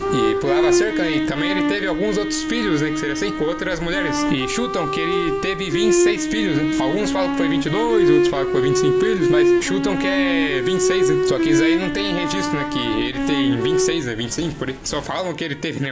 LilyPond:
\new Staff \with { instrumentName = "viola" } { \time 4/4 \tempo 4 = 137 g'4 f'4 dis'4 d'4 | dis'1~ | dis'4 d'4 g'2~ | g'4 f'4 dis'2 |
cis'4. dis'8 f'4 fis'4~ | fis'4 f'4 cis'2 | fis'2 e'4 d'4~ | d'2 cis'4 fis'4 | }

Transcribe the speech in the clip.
E pulava cerca, né? E também ele teve alguns outros filhos, né? Que seria assim, com outras mulheres. E chutam que ele teve 26 filhos, né? Alguns falam que foi 22, outros falam que foi 25 filhos, mas chutam que é 26, né? Só que isso aí não tem registro, né? Que ele tem 26, né? 25, por aí. Só falam que ele teve, né?